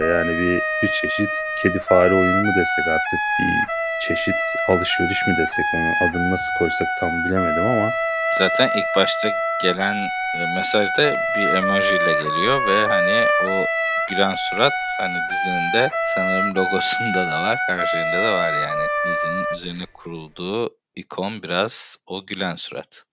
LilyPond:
\new Staff \with { instrumentName = "trumpet" } { \time 4/4 \tempo 4 = 98 dis''2. e''4 | fis''4 gis''4 e''2 | fis''4 gis''4 fis''2 | e''1 |
fis''2 e''4 d''4 | cis''4 d''4 e''4 fis''4~ | fis''4 g''4 e''4 fis''4~ | fis''4 e''4. d''4. | }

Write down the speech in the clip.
Yani bir bir çeşit kedi fare oyunu mu desek artık bir çeşit alışveriş mi desek onun adını nasıl koysak tam bilemedim ama Zaten ilk başta gelen e, mesajda bir emoji ile geliyor ve hani o gülen surat hani dizinin de sanırım logosunda da var. Her şeyinde de var yani. Dizinin üzerine kurulduğu ikon biraz o gülen surat.